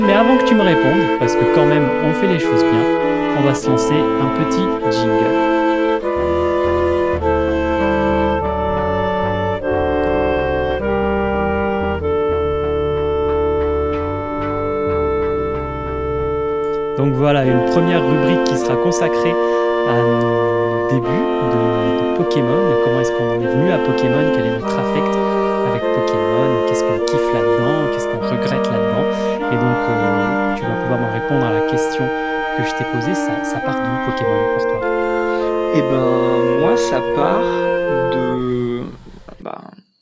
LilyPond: <<
  \new Staff \with { instrumentName = "clarinet" } { \time 4/4 \tempo 4 = 50 c''4 b'2 a'4 | c''4 d''4 c''4 d''4 | c''4 ais'4 a'2~ | a'2~ a'8 c''4 d''8~ |
d''4. dis''4 d''4 c''8~ | c''8 dis''2 d''4 dis''8~ | dis''8 f''4 g''2~ g''8~ | g''4 f''8 dis''8 cis''4 c''4 | }
  \new Staff \with { instrumentName = "saxophone" } { \time 4/4 b'8 a'4. gis'4 e'4 | a'4 b'4 a'2 | fis'4 g'4 fis'2~ | fis'2~ fis'8 f'4.~ |
f'1~ | f'8 ais'4 c''4 ais'4.~ | ais'1 | c''2~ c''8 ais'4 a'8 | }
  \new Staff \with { instrumentName = "viola" } { \time 4/4 c'8 e'8 f'8 b8 e'8 d'8 c'4 | e'4 f'4 e'4 d'4~ | d'1~ | d'2~ d'8 c'4 ais8~ |
ais4. c'4 ais4 c'8~ | c'8 g'4 f'2 ais8~ | ais8 d'4 dis'2~ dis'8~ | dis'4 f'2. | }
  \new Staff \with { instrumentName = "bassoon" } { \time 4/4 a4 d4 e4 a,4 | a4 gis4 a8 g8 fis4 | d4 g4 d2~ | d2~ d8 a4 ais8~ |
ais4. a4 ais4 a8~ | a8 g4 a4 ais8 gis8 g8~ | g8 gis8 g8 f8 dis4 dis'8 d'8 | c'8 ais8 a4 ais4 f4 | }
>>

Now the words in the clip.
Mais avant que tu me répondes, parce que quand même on fait les choses bien, on va se lancer un petit jingle. Donc voilà, une première rubrique qui sera consacrée à nos, débuts de, de Pokémon. Comment est-ce qu'on en est venu à Pokémon? Quel est notre affect avec Pokémon? Qu'est-ce qu'on kiffe là-dedans? Qu'est-ce qu'on regrette là-dedans? Et donc, euh, tu vas pouvoir me répondre à la question que je t'ai posée. Ça, ça part d'où Pokémon pour toi? Eh ben, moi, ça part de. bah,